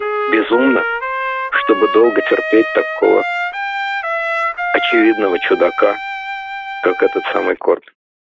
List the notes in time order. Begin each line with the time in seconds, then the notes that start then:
0.00 G#4
0.51 A#4
1.00 C5
1.53 C#5
2.03 D#5
3.02 F5
3.52 G5
4.02 E5
4.57 F5
5.03 G5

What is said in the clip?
безумна, чтобы долго терпеть такого очевидного чудака, как этот самый Корт.